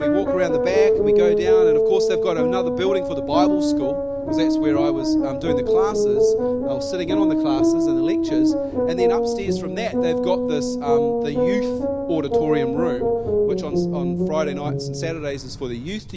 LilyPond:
\new Staff \with { instrumentName = "tuba" } { \time 4/4 \tempo 4 = 127 d'8 cis'8 b8 a8 gis4 a4~ | a4 b4 cis'4 d'4 | cis'4 dis'4 e'8 dis'8 cis'8 b8 | a8 gis8 a8 b8 cis'4 dis'4 |
e'4. dis'8 cis'8 b8 ais4 | fis4 b2 ais4 | b4 cis'4 ais4 b8 ais8 | gis8 fis8 f4 fis4 cis4 | }